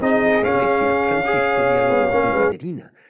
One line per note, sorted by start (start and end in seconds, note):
0.00 0.42 C4
0.00 0.43 D#4
0.00 1.26 G#4
0.00 0.44 D#5
0.43 1.24 C#4
0.43 1.89 C#4
0.43 2.52 F5
1.24 2.08 G#4
1.24 2.31 C#5
1.89 2.10 B3
2.11 2.32 A#3
2.11 2.52 C#4
2.31 2.52 G#3
2.31 2.52 B4